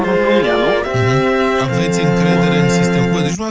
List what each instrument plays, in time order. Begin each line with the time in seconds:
0.00 cello G#3 F4, horn G#4, violin C5
0.43 cello A#3, violin D5
0.82 cello C4, horn G4, violin E5
1.68 cello F3, horn A4, violin F5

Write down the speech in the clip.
anatomia, nu? Mhm. Aveți încredere în sistem. Bă, deci nu